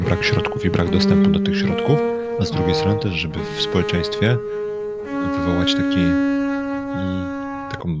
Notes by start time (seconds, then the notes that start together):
0.03 G#3
0.85 G3
1.67 A#3
2.52 D#3
3.36 G#3
5.05 C#4